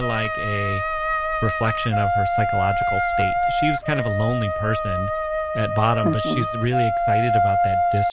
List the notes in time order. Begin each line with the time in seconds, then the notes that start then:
0.00 D#5
1.90 F5
3.82 D#5
6.70 F5